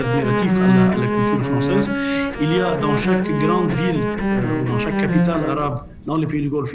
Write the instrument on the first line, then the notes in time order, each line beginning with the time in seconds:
cello
0.00 A#3
0.22 G#3
0.45 F#3
0.93 G#3
1.40 C#3
1.86 C#4
2.34 A#3
2.79 G#3
3.03 F#3
3.22 G#3
3.73 A#3
3.95 G#3
4.19 G3
4.42 D#3
4.69 G#3
4.90 G3
5.08 F3
5.36 D#3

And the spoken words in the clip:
admiratif à la, culture française. Il y a dans chaque grande ville euh, ou dans chaque capitale arabe, dans les pays du Golfe,